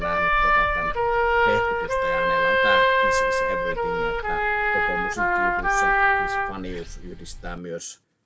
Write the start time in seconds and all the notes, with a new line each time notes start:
0.00 D5
0.95 A#4
1.88 C5
3.75 A#4
4.22 G#4
5.16 F4
5.62 G4